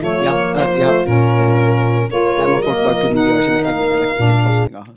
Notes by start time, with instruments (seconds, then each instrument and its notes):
0.00 tuba F3, saxophone A3, horn F4, violin C#5
0.26 saxophone A#3
0.55 violin C5
0.80 saxophone A3
1.05 tuba A#2, saxophone C#4, violin A#4
2.09 tuba A#3, saxophone F4, horn A#4, violin C#5
2.36 tuba G#3
2.60 tuba F#3, saxophone A#3, violin D#5
2.86 tuba F3
3.11 tuba D#3, saxophone D#4, violin F#5
3.63 tuba A#3, violin F5
4.16 tuba A#2, saxophone D4
4.44 horn G#4